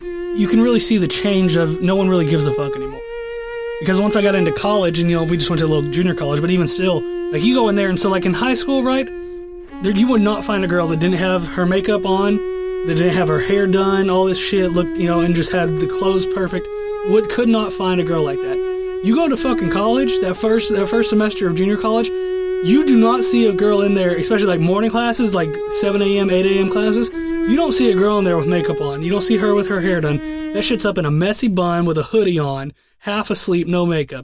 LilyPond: \new Staff \with { instrumentName = "viola" } { \time 4/4 \tempo 4 = 62 f'4 fis'4 gis'4 ais'4 | gis'8. fis'16 f'2.~ | f'2 cis'2 | fis'2. e'4 |
fis'4 gis'4 fis'2 | e'8 fis'8 gis'4 fis'2~ | fis'2 gis'4 fis'4 | e'8 fis'8 gis'4 fis'8. e'16 dis'4 | }